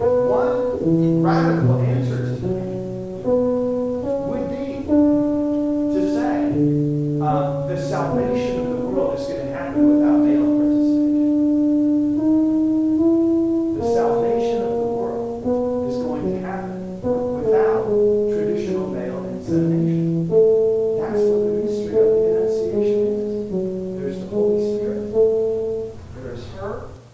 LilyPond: \new Staff \with { instrumentName = "tuba" } { \time 4/4 \tempo 4 = 74 b4 e4 b,4 fis4 | b4 cis'4 d'2 | d4 cis'4 b4 cis'4 | d'2. dis'4 |
e'4 ais2 b4 | fis4 b8 a8 gis4 fis4 | e4 a4 gis4 a4 | gis4 fis4 gis4 a4 | }